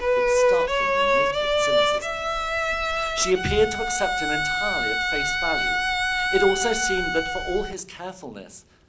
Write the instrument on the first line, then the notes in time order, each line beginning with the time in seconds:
violin
0.00 B4
0.67 C#5
1.32 D5
2.01 E5
3.34 F#5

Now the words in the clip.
with startlingly naked cynicism. She appeared to accept him entirely at face value. It also seemed that for all his carefulness,